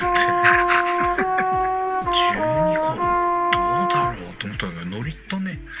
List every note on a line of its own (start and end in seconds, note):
0.00 1.17 F4
1.17 2.05 F#4
2.05 2.34 F4
2.37 2.96 D#4
2.97 4.14 F4